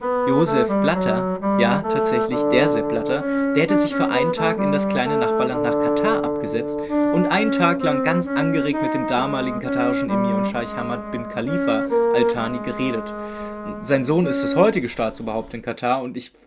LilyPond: \new Staff \with { instrumentName = "bassoon" } { \time 4/4 \tempo 4 = 131 b4 a8 g8 fis4 g4 | a4 d2 cis'4 | d'8 cis'8 b8 a8 g4 a4 | d2. d'4 |
cis'4 c'4 cis'4 dis'4 | gis4 cis'4 g4 gis4~ | gis4 cis'4 ais4 gis4~ | gis2. cis'4 | }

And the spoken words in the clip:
Josef Blatter, ja, tatsächlich der Sepp Blatter, der hätte sich für einen Tag in das kleine Nachbarland nach Katar abgesetzt und einen Tag lang ganz angeregt mit dem damaligen katarischen Emir und Scheich Hamad bin Khalifa Al-Thani geredet. Sein Sohn ist das heutige Staatsoberhaupt in Katar und ich,